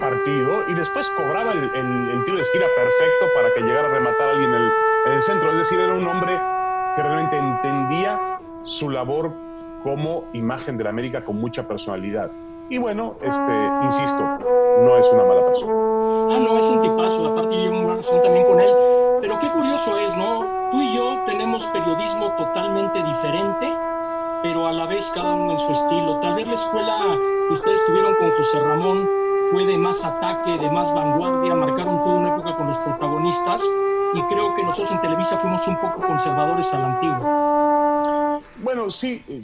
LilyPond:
\new Staff \with { instrumentName = "trombone" } { \time 4/4 \tempo 4 = 50 g'2 b'4 a'4~ | a'4 fis'2 e'4~ | e'2. cis'4 | b4 a2 b4 |
e'4 fis'4 e'2~ | e'4 d'4 e'8 g'8 a'4 | g'4 e'8 d'8 c'8 d'8 e'8 f'8 | g'8 f'8 e'4 fis'4 d'4 | }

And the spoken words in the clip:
partido y después cobraba el, tiro de esquina perfecto para que llegara a rematar a alguien en el, centro. Es decir, era un hombre que realmente entendía su labor como imagen de la América con mucha personalidad. Y bueno, este, insisto, no es una mala persona. Ah, no, es un tipazo. Aparte, yo llevo una relación también con él. Pero qué curioso es, ¿no? Tú y yo tenemos periodismo totalmente diferente, pero a la vez cada uno en su estilo. Tal vez la escuela ustedes tuvieron con José Ramón fue de más ataque, de más vanguardia, marcaron toda una época con los protagonistas y creo que nosotros en Televisa fuimos un poco conservadores a la antigua. Bueno, sí,